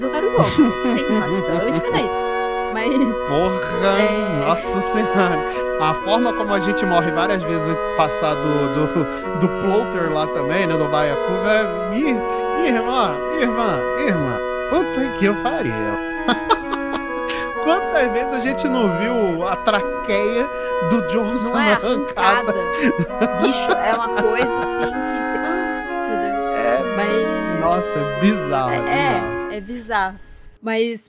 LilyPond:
<<
  \new Staff \with { instrumentName = "flute" } { \time 4/4 \tempo 4 = 65 dis''4. e''8 fis''4 dis''4~ | dis''8 e''8 fis''4 dis''8 cis''8 b'8 cis''8 | dis''4 e''2 dis''4 | e''4 fis''4 dis''2 |
gis''2. fis''4 | e''4 dis''2. | cis''4 dis''8 f''8 fis''2 | f''4 dis''2 cis''4 | }
  \new Staff \with { instrumentName = "oboe" } { \time 4/4 b'2 cis''4 b'4~ | b'4 cis''4 b'4 fis'4 | b'2 ais'4 b'4~ | b'4 cis''4 b'2~ |
b'2 cis''2 | ais'4 b'2. | cis''4 b'4 ais'4 gis'4~ | gis'8 cis''4. c''4 gis'4 | }
  \new Staff \with { instrumentName = "clarinet" } { \time 4/4 fis'1 | gis'4 fis'4. e'8 dis'4 | gis'2 fis'2 | gis'4 fis'2. |
e'2. fis'4~ | fis'1~ | fis'4 b4 fis'8 f'8 dis'4 | f'8 gis'8 ais'8 dis'8 gis'8 fis'8 f'4 | }
  \new Staff \with { instrumentName = "bassoon" } { \time 4/4 b,4 b4 ais4 b4 | ais8 gis8 ais4 b4. ais8 | gis4 cis'4 fis4 b4 | ais8 gis8 ais4 b2 |
e4 e'8 dis'8 cis'8 b8 ais4 | fis4 b2. | ais4 gis4 ais4 c'4 | cis'4 fis4 gis4 cis4 | }
>>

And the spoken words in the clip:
jogaram o jogo. O jogo tem bastante violência. Mas. Porra! É... Nossa senhora! A forma como a gente morre várias vezes passar do, do, do plotter lá também, né? Do Baiacu, é. Irmã, irmã, irmã. Puta que eu faria. Quantas vezes a gente não viu a traqueia do Johnson não é arrancada? Bicho, é uma coisa assim que. Se... Oh, meu Deus. É. Mas. Nossa, é bizarro, é, é bizarro. É, é bizarro. Mas,